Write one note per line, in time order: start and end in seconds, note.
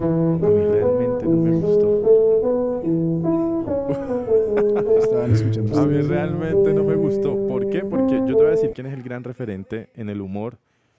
0.00 0.39 E3
0.41 0.81 G#3
0.81 1.22 B3
1.23 1.61 E3
1.61 2.02 G#3
2.03 2.42 A3
2.42 2.82 B3
2.82 3.23 E3
3.24 3.64 E4
3.67 4.07 C#4
4.07 4.27 B3
4.27 4.46 A3
4.46 4.86 G#3
4.86 5.26 A3
5.28 5.69 A2
5.71 6.08 D3
6.08 6.49 F3
6.50 7.92 G3
7.93 8.31 C4
8.31 8.72 A3